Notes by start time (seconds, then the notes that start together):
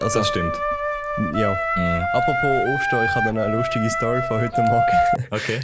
0.00 D5
1.33 E5
1.99 F5
2.64 G5
3.34 E5
4.52 F5